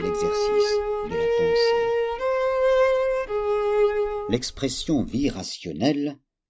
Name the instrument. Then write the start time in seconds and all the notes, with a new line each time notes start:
violin
0.00 G#4
1.09 A#4
2.18 C5
3.26 G#4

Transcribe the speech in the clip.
l'exercice de la pensée. L'expression vie rationnelle